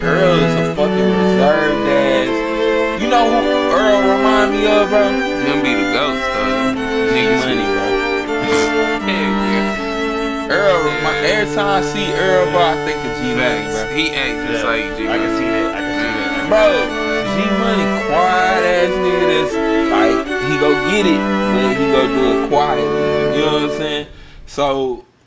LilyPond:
<<
  \new Staff \with { instrumentName = "violin" } { \time 4/4 \tempo 4 = 80 e''4 d''2 c''4 | d''4 e''4 g''4. f''8 | e''4 fis''4 g''4 f''4 | e''2 f''4 fis''4~ |
fis''1 | e''4 fis''4 g''8 fis''8 e''4~ | e''4 d''4 e''4 fis''4 | e''2 d''2 | }
  \new Staff \with { instrumentName = "violin" } { \time 4/4 gis'4 a'4 b'4 a'4 | g'1~ | g'4 a'4 g'4 a'4 | ais'4 a'2.~ |
a'1~ | a'2 d''2 | cis''4 b'4 a'8 g'8 fis'4 | b'4 a'8 g'8 fis'2 | }
  \new Staff \with { instrumentName = "viola" } { \time 4/4 b4 fis'4 e'2 | d'4 c'4 d'8 c'8 d'4 | c'2 d'2~ | d'4 cis'4 d'2~ |
d'1 | e'4 d'2 b'4 | a'4 fis'4 e'4 d'4~ | d'4 cis'4 a2 | }
  \new Staff \with { instrumentName = "cello" } { \time 4/4 e4 fis4 gis4 a4 | b4 c'4 b2 | c'4 a4 ais4 a4 | g4 a4 d2~ |
d2. d'4 | cis'4 d'8 cis'8 b8 a8 g4 | a4 b4 cis'4 d'4 | g4 a4 d2 | }
>>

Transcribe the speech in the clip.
Earl is a fucking reserved ass. You know who Earl remind me of, bro? Them be the goats though. Them G niggas Money, who- bro. Hell yeah. Earl, Yeah. remi- every time I see Earl, bro, I think of G Money, bro. He act just Yeah, like G I Money. I can see that. I can see that. I can Bro, see that. I can see G Money, quiet that. ass nigga that's like he go get it, but he go do it quietly. Yeah. You know what I'm saying? So